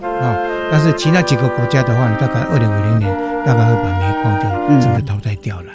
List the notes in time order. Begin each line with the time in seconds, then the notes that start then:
0.00 A3 F4 C5 F5
0.48 D#5
1.00 B3 G4 D5
1.98 C4 D#4 D#5
2.99 A#3 D4 A#4 F5
3.99 D#4 G5
4.49 D4 F4 F5